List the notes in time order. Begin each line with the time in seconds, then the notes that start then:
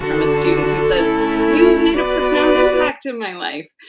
0.00 D3 D4 F#4 A4
0.96 A3 C#4 E4
1.91 B3 F#4 B4 D5